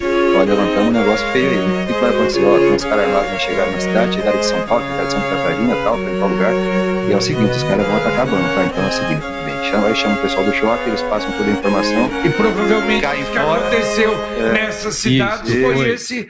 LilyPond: <<
  \new Staff \with { instrumentName = "violin" } { \time 4/4 \tempo 4 = 129 cis''4 dis''4 f''4 dis''4~ | dis''4 cis''4 f''2 | dis''2 f''2~ | f''8. cis''2. dis''16~ |
dis''8. f''4 fis''4 gis''4 f''16~ | f''1 | fis''4 gis''4 fis''4 f''4 | dis''1 | }
  \new Staff \with { instrumentName = "violin" } { \time 4/4 gis'2 cis''2 | c''4 gis'4 cis''2~ | cis''4 c''4 cis''2~ | cis''16 b'8 ais'2. b'16~ |
b'4.~ b'16 cis''4 dis''4 cis''16~ | cis''1~ | cis''4 c''4 ais'4 gis'8 ais'8 | c''1 | }
  \new Staff \with { instrumentName = "viola" } { \time 4/4 f'4 dis'4 ais'2 | gis'8 fis'8 f'4 gis'4 ais'4~ | ais'4 gis'2.~ | gis'8. fis'2.~ fis'16~ |
fis'8. gis'4 cis'4 gis'4~ gis'16~ | gis'1 | cis'4 dis'4 cis'8 dis'8 f'8 fis'8 | gis'1 | }
  \new Staff \with { instrumentName = "cello" } { \time 4/4 cis'4 c'4 ais8 gis8 fis4 | gis4 cis4 cis'8 c'8 ais8 gis8 | fis4 gis4 cis2~ | cis8. fis2. b16~ |
b8. ais8 gis8 ais4 c'4 cis'16~ | cis'2. b4 | ais4 gis4 ais8 c'8 cis'4 | gis1 | }
>>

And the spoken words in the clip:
Ó, levantamos um negócio feio aí, hein? O que, que vai acontecer? Ó, tem uns caras armados na chegada na cidade, chegaram de São Paulo, chegaram de Santa Catarina, tal, estão em tal lugar. E é o seguinte, os caras vão atacar banco. Ah, então é o seguinte, tudo bem. Chama, aí chama o pessoal do choque, eles passam toda a informação. E provavelmente Caem isso que fora. aconteceu É. nessas cidades Isso, foi, esse.